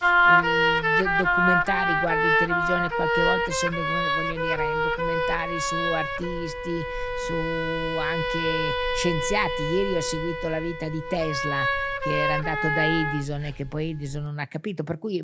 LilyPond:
\new Staff \with { instrumentName = "oboe" } { \time 4/4 \tempo 4 = 145 f'4 ais'4 a'8 g'8 f'4 | g'4 a'4 f'4 ais'4~ | ais'8 c''8 cis''4. b'8 ais'4 | b'4 cis''2 b'4~ |
b'1~ | b'1~ | b'2. cis''4~ | cis''4 c''4 gis'2 | }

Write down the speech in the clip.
eh, documentari, guardo in televisione qualche volta, sono voglio dire, documentari su artisti, su anche scienziati. Ieri ho seguito la vita di Tesla che era andato da Edison e che poi Edison non ha capito, per cui è